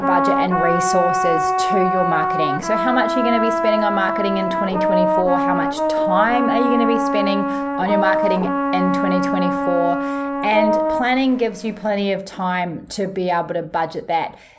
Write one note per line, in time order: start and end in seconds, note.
0.00 0.50 C#4
0.50 2.61 F#4
2.61 4.72 E4
4.74 5.24 D#4
5.24 5.75 C#4
5.75 6.28 D#4
6.28 7.85 C#4
7.88 8.40 D#4
8.43 10.52 C#4
10.52 11.05 D#4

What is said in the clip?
budget and resources to your marketing. So, how much are you going to be spending on marketing in 2024? How much time are you going to be spending on your marketing in 2024? And planning gives you plenty of time to be able to budget that